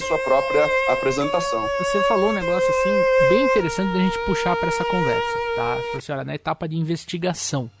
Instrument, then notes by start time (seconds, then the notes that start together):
violin
0.00 C5
1.21 C#5
2.41 C5
3.59 A#4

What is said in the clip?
sua própria apresentação. Você falou um negócio assim bem interessante da gente puxar para essa conversa, tá? Você falou assim, olha, na etapa de investigação.